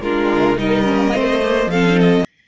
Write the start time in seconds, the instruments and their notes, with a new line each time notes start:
0.00 cello G#3, viola D4, violin F4 A#4
0.57 cello G3, viola D#4, violin A#4 D#5
0.83 viola C#4
1.13 cello A3, viola C4, violin C5
1.42 viola A#3
1.66 cello F3, viola C4, violin A4 F5
2.00 violin D#5